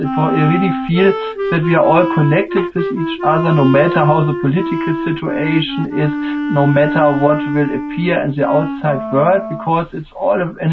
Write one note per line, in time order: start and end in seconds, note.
0.00 0.90 C4
0.91 1.35 A4
1.35 1.58 G4
1.59 1.79 F4
1.79 2.46 E4
2.46 2.69 F4
2.75 2.94 G4
2.94 3.16 E4
3.17 4.52 F4
4.52 5.20 E4
5.22 5.64 D4
5.64 5.86 C#4
5.87 8.35 D4
8.35 8.81 C#4
8.81 9.71 A3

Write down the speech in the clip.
it, but I really feel that we are all connected with each other, no matter how the political situation is, no matter what will appear in the outside world, because it's all an